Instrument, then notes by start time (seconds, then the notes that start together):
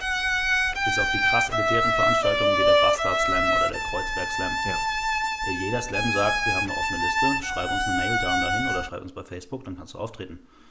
violin
0.00 F#5
0.75 G5
1.51 E5
2.23 D5
2.97 E5
3.73 A5
5.93 G#5
6.67 A5
7.42 F#5